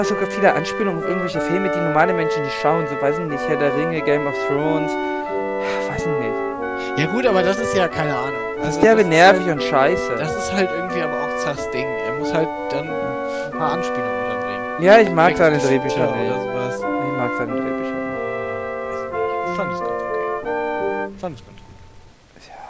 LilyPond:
<<
  \new Staff \with { instrumentName = "trumpet" } { \time 4/4 \tempo 4 = 91 d''4. e''8 fis''4 e''4~ | e''4 d''4 e''4 fis''4 | e''2 fis''4 d''4 | e''4 fis''4. e''4 fis''8~ |
fis''8 d''4 e''4 fis''4.~ | fis''8 d''2 e''8 fis''8 g''8~ | g''4. f''4 e''4.~ | e''4 f''4 d''4 g''4 | }
  \new Staff \with { instrumentName = "horn" } { \time 4/4 b'4. cis''8 d''4 cis''4~ | cis''4 b'4 a'8 g'8 fis'4 | b'4 a'8 g'8 fis'4. b'8 | a'2~ a'8 b'4 cis''8~ |
cis''8 b'4 a'4. b'8 cis''8~ | cis''8 b'2 g'8 a'8 b'8 | c''8 b'2 c''4.~ | c''2. ais'4 | }
  \new Staff \with { instrumentName = "trombone" } { \time 4/4 g'2 a'2~ | a'4 fis'4 e'4 d'4~ | d'4 cis'2 b8 g'8 | fis'8 e'8 d'8 e'8 fis'8 g'4 fis'8~ |
fis'4. e'4 d'4 cis'8~ | cis'8 fis'2 e'4 d'8~ | d'4 e'8 f'4 g'4.~ | g'4 f'2 d'4 | }
  \new Staff \with { instrumentName = "tuba" } { \time 4/4 g2 d'4 a4~ | a4 b4 cis'4 d'4 | g4 a4 ais4 b4 | cis'4 d'8 cis'8 d'8 b4 ais8~ |
ais8 b4 cis'4 d'4 ais8~ | ais8 b2 c'4 b8 | a8 g4 d'4 c'4 ais8~ | ais4 a8 f8 ais8 a8 ais8 g8 | }
>>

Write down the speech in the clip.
auch sogar viele Anspielungen auf irgendwelche Filme, die normale Menschen nicht schauen. So, weiß ich nicht, Herr der Ringe, Game of Thrones. Weiß ich nicht. Ja gut, aber das ist ja keine Ahnung. Das Also ist derbe das nervig Halt, und scheiße. das ist halt irgendwie aber auch Zachs Ding. Er muss halt dann ein paar Anspielungen unterbringen. ja, ich mag seine Drehbücher nicht. Oder sowas. Ich mag seine Drehbücher nicht. Ah, weiß ich nicht. Ich fand es ganz okay. Ich fand es ganz gut. Ja,